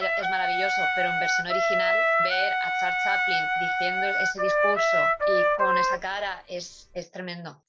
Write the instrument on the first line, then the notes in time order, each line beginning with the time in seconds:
trumpet
0.00 E5
0.22 F#5
1.48 E5
2.29 F#5
4.37 D5
4.75 E5
5.19 D5
5.59 C5